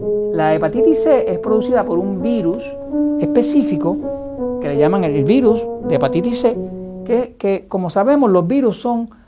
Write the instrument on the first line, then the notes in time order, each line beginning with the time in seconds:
tuba
0.00 G#3
0.74 A3
1.45 B3
2.19 C#4
2.90 D4
4.01 C#4
4.37 B3
4.73 A3
5.06 G#3
5.45 A#3
5.82 B3
6.53 F#3